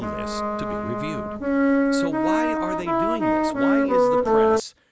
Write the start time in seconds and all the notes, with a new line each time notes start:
0.00 G#3
1.39 C#4
2.11 D#4
2.86 E4
3.19 D#4
3.53 C#4
3.87 B3
4.24 A3